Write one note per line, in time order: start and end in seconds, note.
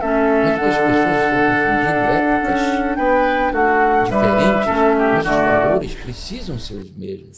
0.00 0.58 A3
0.00 0.58 C#4
0.00 2.97 A4
0.00 0.56 E5
0.56 1.83 D3
0.56 4.65 D4
0.56 2.95 F#5
1.83 2.40 D4
2.42 2.97 C#4
2.95 3.52 B3
2.95 3.52 B4
2.95 3.52 G5
3.52 4.08 A3
3.52 4.08 F#4
3.52 4.10 F#5
4.10 4.67 G3
4.10 4.66 B4
4.10 5.23 E5
4.65 5.24 A3
4.65 5.22 C#4
4.65 4.94 A4
4.98 5.23 G4
5.23 5.80 D3
5.23 5.82 A3
5.23 5.80 F#4
5.23 5.83 D5